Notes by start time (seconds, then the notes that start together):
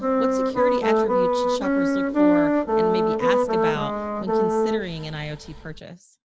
0.00 C4
0.54 B3
0.80 A3
1.06 B3
1.59 C#4
2.13 D4
2.66 A3
3.19 B3
3.47 A3
3.74 G#3
4.26 A3